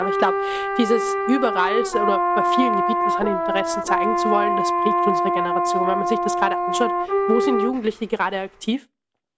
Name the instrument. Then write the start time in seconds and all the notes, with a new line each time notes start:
trombone
0.00 G4
1.92 F4
3.23 E4
3.87 F4
7.08 G4